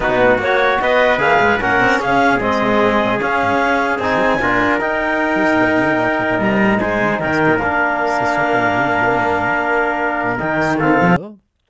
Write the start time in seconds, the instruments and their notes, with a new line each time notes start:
0.00 cello B3, trombone D#4, trumpet F#4, clarinet B4
0.38 cello A#3, trombone F#4, clarinet C#5
0.81 cello B3, trumpet B4, clarinet D#5
1.18 cello A#3, trombone G#4, clarinet F5
1.40 cello G#3
1.60 cello A#3, trombone C#4, trumpet A#4, clarinet F#5
1.80 cello C4
1.99 cello C#4, trumpet G#4, clarinet F5
2.40 cello G#3, trombone C4, clarinet D#5
3.19 trombone C#4, cello C#4, clarinet F5
3.98 cello C4, trombone D#4, clarinet G#5
4.41 cello D4, trombone F4, trumpet A#4
4.79 trombone D#4, cello D#4, clarinet G5
6.38 cello G3, clarinet A#5
6.79 cello G#3, trumpet C5, clarinet G#5
7.19 cello D#3, trumpet A#4, clarinet G5
7.57 cello A#3, trombone D4, clarinet F5
10.38 cello D#3, trombone D#4, clarinet G5
10.79 trombone C4, trumpet A4, clarinet F5
11.01 cello F3